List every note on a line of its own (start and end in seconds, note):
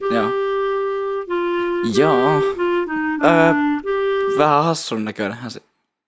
0.00 1.27 G4
1.27 1.91 F4
1.91 2.55 G4
2.55 2.86 F4
2.86 3.17 D#4
3.17 3.81 D4
3.83 4.45 G4